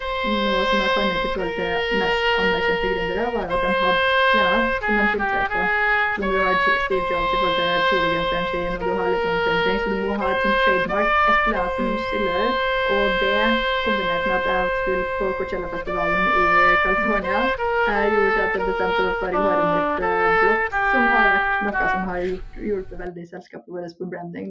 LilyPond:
\new Staff \with { instrumentName = "oboe" } { \time 4/4 \tempo 4 = 87 c''2 ais'2~ | ais'4 c''2 gis'8 g'8 | gis'4 cis''4 c''2~ | c''8. ais'2 c''4 d''16~ |
d''8. c''2.~ c''16~ | c''2. d''4~ | d''4 c''8 ais'8 a'4 ais'4 | d'4 a'4 g'4. fis'8 | }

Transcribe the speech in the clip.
Noe som jeg fant ut i forhold til mest anerkjente gründere, var jo at de hadde annet som de skilte seg ut på. Som du har Steve Jobs i forhold til pologenseren sin, og du har litt sånne ting. Så du må ha et sånt trademark, et eller annet som Mm. skiller deg ut. Og det, kombinert med at jeg skulle på Coachella-festivalen i California, eh, gjorde at jeg bestemte å farge håret mitt eh, blått, som har vært noe som har gjort, hjulpet veldig selskapet vårt på branding.